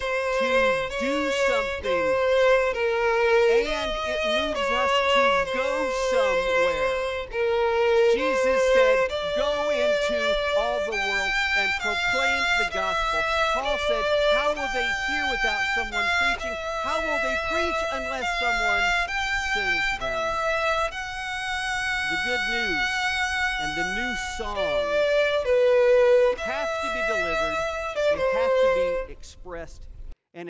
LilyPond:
\new Staff \with { instrumentName = "violin" } { \time 4/4 \tempo 4 = 66 c''4 cis''4 c''4 ais'4 | dis''4 cis''4 c''2 | ais'4 c''4 d''2 | g''4 f''4 e''4 d''4 |
g''4. f''8 e''2 | f''4 g''4 e''4 fis''4~ | fis''2. d''4 | b'4 e''4.~ e''16 d''16 c''4 | }